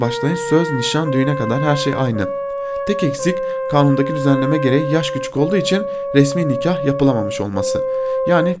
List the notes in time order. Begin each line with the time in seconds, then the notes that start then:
0.00 A#4
1.04 C5
2.12 C#5
3.18 C5
5.33 C#5
7.53 C5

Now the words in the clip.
başlayın söz, nişan, düğüne kadar her şey aynı. Tek eksik kanundaki düzenleme gereği yaş küçük olduğu için resmi nikah yapılamamış olması. Yani